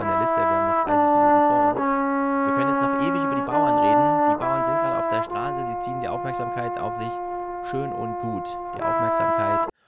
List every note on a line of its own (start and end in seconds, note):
0.00 0.87 E4
0.87 1.75 D4
1.77 3.50 C#4
3.50 4.38 D4
4.41 5.28 E4
5.28 8.80 F4
8.80 9.68 E4